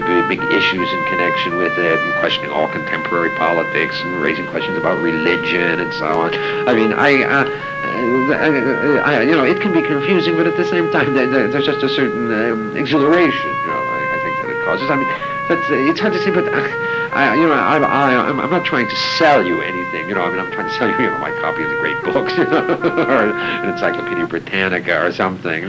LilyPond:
\new Staff \with { instrumentName = "trumpet" } { \time 4/4 \tempo 4 = 79 a'8 ais'8 c''4 d''4 c''4~ | c''2 ais'2 | gis'2 cis''8 c''8 ais'4 | gis'1~ |
gis'4 cis''4 c''4 ais'8 c''8 | cis''4 gis'4 ais'8 c''8 cis''4 | c''2~ c''8 ais'8 a'4 | ais'4 fis'4 f'2 | }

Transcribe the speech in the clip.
big, issues in connection with it, and questioning all contemporary politics, and raising questions about religion and so on. I mean, I, uh, uh, I you know, it can be confusing, but at the same time, there, there- there's just a certain um, exhilaration, you know, I, I think that it causes. I mean, that's, uh, it's hard to say, but uh, I, you know, I, I, I'm, I'm not trying to sell you anything, you know. I mean, I'm trying to sell you, you know, my copy of the great books, you know, or an Encyclopedia Britannica or something.